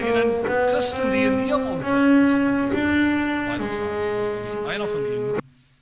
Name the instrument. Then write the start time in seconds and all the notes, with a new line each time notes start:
double bass
0.00 A#3
0.47 B3
0.92 C4
1.82 C#4
2.74 D4
3.59 G#3